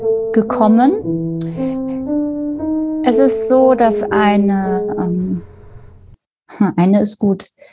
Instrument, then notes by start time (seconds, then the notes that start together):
tuba
0.00 A3
0.48 B3
1.03 E3
1.56 C4
2.06 D4
2.58 D#4
3.09 A3
3.59 A#3
3.82 G#3
4.09 G3
4.63 G#3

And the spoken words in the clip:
gekommen? Es ist so, dass eine, ähm, eine ist gut.